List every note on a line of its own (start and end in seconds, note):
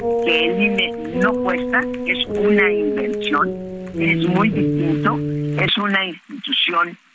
0.00 1.13 A#3
1.13 2.26 B3
2.27 3.39 G#3
3.39 3.93 F#3
3.93 4.50 E3
4.53 5.66 D3